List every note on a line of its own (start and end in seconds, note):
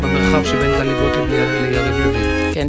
0.00 0.42 F#3
0.00 0.44 C#4
0.00 0.44 A#4
0.00 0.44 F#5
0.44 0.66 G#3
0.44 0.65 B3
0.44 0.86 G#4
0.44 0.82 E5
0.66 0.85 A#3
0.66 0.82 C#4
0.82 1.27 B3
0.82 1.67 D#4
0.82 1.28 F#4
0.82 1.25 D#5
1.27 1.69 C4
1.27 1.50 A4
1.27 1.71 F#5
1.51 2.54 G#4
1.72 2.13 C#4
1.72 1.91 F5
1.91 2.12 F#5
2.13 2.54 C4
2.13 2.54 D#4
2.13 2.54 G#5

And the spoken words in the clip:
במרחב שבין דלי גוטליב ליריב לוין. כן,